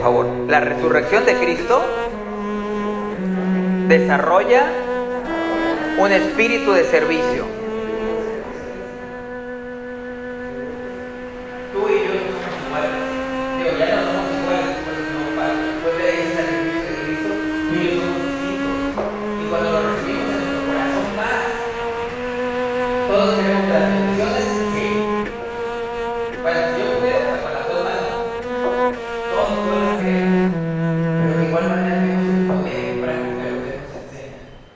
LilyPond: \new Staff \with { instrumentName = "cello" } { \time 4/4 \tempo 4 = 57 b,4 b8 ais8 gis4 fis4 | b4 e'8 dis'8 cis'8 b8 a4 | b1 | c'4 cis'4 dis'4 e'4 |
dis'4 cis'4 gis4 cis'4 | ais4 b4 g4 gis4 | ais4 b4 ais4 b8 ais8 | gis8 fis8 e4 fis4 b,4 | }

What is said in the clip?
favor, la resurrección de Cristo desarrolla un espíritu de servicio. Tú y yo no somos iguales. Digo, ya no somos iguales después del nuevo pacto. Después de ese sacrificio de Cristo, tú y yo somos distintos. Y cuando lo recibimos en nuestro corazón más, todos queremos las bendiciones, sí. Bueno, si yo pudiera, hasta con las dos manos. Todos, todas las queremos. Pero de igual manera tenemos que poner en práctica lo que nos enseña.